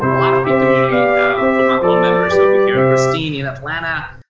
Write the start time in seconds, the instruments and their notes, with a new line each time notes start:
0.00 tuba C3, trombone E4, horn G4, trumpet C5
0.43 tuba C4, trombone G4, horn C5, trumpet E5
0.90 tuba B3, horn D5, trumpet F5
1.36 tuba C4, horn C5, trumpet E5
1.81 tuba F3, trombone A4, trumpet D5
2.28 tuba G3, trombone G4, horn B4
2.73 tuba C3, horn C5, trumpet E5